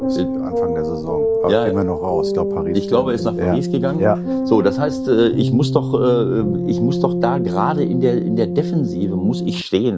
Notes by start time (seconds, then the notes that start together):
0.00 C4
0.50 A#3
1.06 A3
2.08 G3
3.18 F3
4.24 C4
5.32 C3
6.39 F3